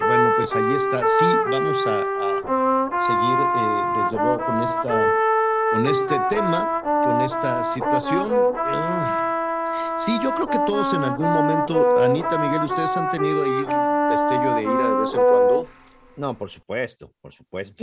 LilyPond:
\new Staff \with { instrumentName = "trombone" } { \time 4/4 \tempo 4 = 123 a'4 g'4 a'4 g'4~ | g'4 c'4 f'2~ | f'8 d'8 e'4 a'2 | g'8 fis'8 e'4 d'4 e'4 |
d'8 cis'8 b8 e'2~ e'8~ | e'4. d'8 cis'4 d'4 | b4 e'4 fis'4 g'4 | d'2 c'4 b4 | }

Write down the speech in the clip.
Bueno, pues ahí está. Sí, vamos a, a- a seguir eh, desde luego con esta, con este tema, con esta situación. Sí, yo creo que todos en algún momento, Anita, Miguel, ustedes han tenido ahí un destello de ira de vez en cuando. No, por supuesto, por supuesto.